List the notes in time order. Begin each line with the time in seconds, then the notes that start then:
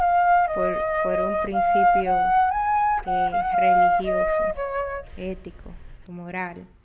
0.00 F5
0.47 D#5
1.52 F5
2.04 F#5
2.50 G#5
3.05 F#5
3.31 F5
3.41 F#5
3.52 F5
4.04 D#5
4.55 C#5